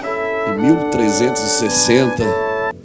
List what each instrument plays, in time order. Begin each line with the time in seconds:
0.00 tuba C#4, trombone E4, horn A4, trumpet E5
0.56 trombone D4, tuba D4, trumpet F#5
1.10 tuba C#4
1.64 tuba B3, horn B4, trumpet G#5
2.19 tuba A3, trombone E4, horn C#5, trumpet A5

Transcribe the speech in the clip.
em 1360